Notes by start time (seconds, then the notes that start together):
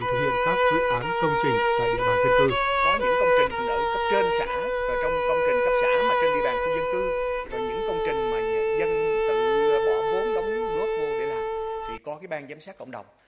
0.00 B4
1.00 A#4
1.98 B4
2.49 C#5
2.99 B4
3.50 A#4
4.46 B4
7.50 A4